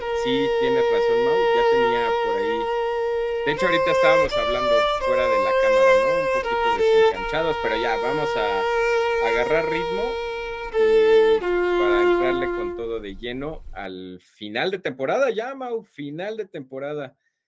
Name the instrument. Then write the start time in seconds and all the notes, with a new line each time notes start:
violin
0.00 A#4
3.56 C5
4.30 D5
5.00 C5
6.43 A#4
6.78 A4
7.14 A#4
10.71 A4
11.41 F4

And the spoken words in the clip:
Sí, tienes razón, Mau, ya tenía por ahí. De hecho, ahorita estábamos hablando fuera de la cámara, ¿no? Un poquito desencanchados, pero ya vamos a agarrar ritmo y para entrarle con todo de lleno al final de temporada, ya, Mau, final de temporada.